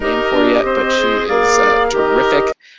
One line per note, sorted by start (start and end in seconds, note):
0.00 0.31 D#4
0.00 0.97 G4
0.00 0.62 A#4
0.00 1.28 D#5
0.32 0.63 D4
0.63 1.27 C4
0.63 1.28 C5
0.97 1.91 G#4
1.28 1.92 A#3
1.28 1.87 D5
1.28 1.92 F5
1.87 2.52 D#3
1.87 2.52 G4
1.87 2.51 A#4
1.93 2.52 D#5